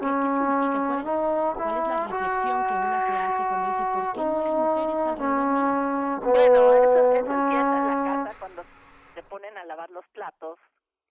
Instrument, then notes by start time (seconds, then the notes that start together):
trombone
0.00 C#4
1.03 D#4
1.58 E4
2.10 F#4
4.16 D#4
5.17 C#4
6.24 B3
7.25 C#4